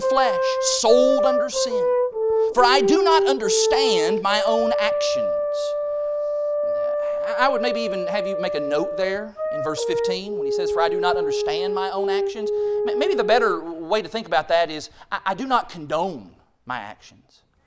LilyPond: \new Staff \with { instrumentName = "horn" } { \time 4/4 \tempo 4 = 141 c''2 d''4. c''8 | b'4 a'4 g'2 | a'2 d''2~ | d''1~ |
d''1~ | d''2 dis''4 ais'4 | gis'1 | g'4 gis'2. | }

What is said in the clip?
flesh, sold under sin. For I do not understand my own actions. I would maybe even have you make a note there in verse 15 when he says, For I do not understand my own actions. Maybe the better way to think about that is, I, do not condone my actions.